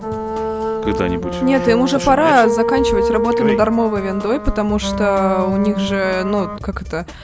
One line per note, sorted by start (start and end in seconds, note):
0.00 1.20 A3
1.20 2.40 F3
2.40 3.59 A#3
3.59 4.79 G#3
4.80 6.00 G3
6.02 6.58 G#3